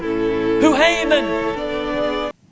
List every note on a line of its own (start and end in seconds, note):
0.00 0.77 A2
0.00 0.78 C#4
0.00 0.77 E4
0.00 0.79 A4
0.77 1.54 A3
0.77 1.55 E4
0.77 1.93 A4
0.77 1.56 C#5
1.54 2.31 B3
1.54 2.31 D4
1.54 2.31 D5
1.93 2.31 G#4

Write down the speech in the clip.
who Haman